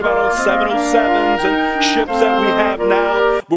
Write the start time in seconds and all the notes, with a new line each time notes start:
0.00 A#3 F4 D5
0.35 C4 D#5
0.69 D4 A#4 F5
1.05 F4
1.37 D#4 G5
1.73 D4
2.06 A3 C4 C5 F5
2.41 D#5
2.76 A#3 F4 A#4 D5
3.09 G4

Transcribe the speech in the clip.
about on 707s and ships that we have now, but